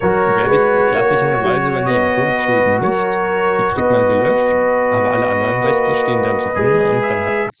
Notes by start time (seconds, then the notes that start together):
0.00 F#3 F#4 A#4 C#5
0.44 G#3 B4
0.93 A#3 C#5
1.42 F#3
1.85 B3 D#5
2.36 B4
2.79 F#3 A#4 C#5
3.73 B3 B4 D#5
5.61 A#3
6.55 G#3 G#4
7.02 E5